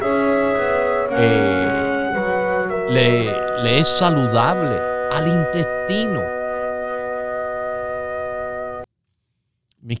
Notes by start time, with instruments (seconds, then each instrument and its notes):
0.00 double bass C#4, clarinet G#4, horn C#5, trumpet E5
0.55 double bass B3
1.08 double bass A#3, clarinet C#4, trumpet F#5
1.63 double bass G#3
2.13 double bass F#3, clarinet F#4, horn B4
2.69 horn A#4, trumpet E5
3.23 double bass B3, horn B4, trumpet D#5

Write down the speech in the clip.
eh, le, le es saludable al intestino. mis